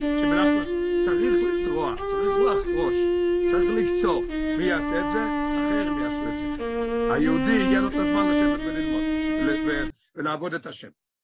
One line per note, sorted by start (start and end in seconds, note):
0.00 0.65 D4
0.65 1.97 F4
1.98 2.64 G4
2.64 4.29 F4
4.29 4.61 D#4
4.61 6.59 D4
6.59 7.23 A#3
7.23 7.89 C4
7.92 8.58 D4
8.58 9.90 D#4